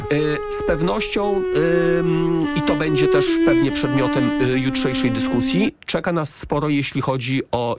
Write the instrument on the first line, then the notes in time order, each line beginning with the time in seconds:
viola
0.00 G#4
1.21 F#4
2.42 D4
2.85 F#4
3.26 E4
3.68 D4
4.50 C4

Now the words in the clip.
E, z pewnością i to będzie też pewnie przedmiotem e, jutrzejszej dyskusji, czeka nas sporo, jeśli chodzi o